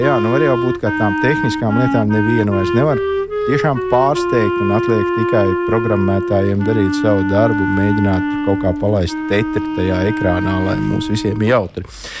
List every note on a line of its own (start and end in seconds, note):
0.00 0.80 F4
0.82 1.64 D#4
1.64 2.05 C#4
2.05 2.47 D#4
2.47 2.87 F4
2.87 3.27 G4
3.27 3.68 G#4
3.72 4.11 F#4
4.11 6.56 F4
6.56 9.02 D4
9.05 11.52 D#4